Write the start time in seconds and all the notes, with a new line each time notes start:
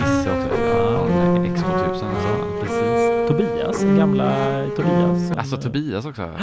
0.00 C#4
0.24 C4
0.54 A#3
1.07 F3
1.62 F#3
2.13 G#3
2.66 A#3
3.77 G3
4.27 G#3
4.82 F3